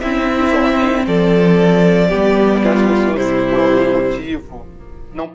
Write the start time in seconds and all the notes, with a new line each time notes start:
0.00 C4 E4 E5
1.06 F3 A4 D5
2.08 G3 B3 G4
2.64 F4
3.14 C3 G3 E4 C5